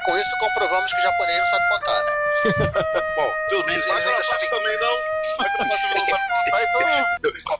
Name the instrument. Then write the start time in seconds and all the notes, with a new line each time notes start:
trumpet
0.00 F#5
0.90 F5
1.81 D5
2.73 D#5
5.40 G5
6.28 F5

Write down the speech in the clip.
com isso comprovamos que o japonês não sabe contar, né? Bom, tudo bem, eles Microsoft também não. Microsoft também não sabe pilotar, então.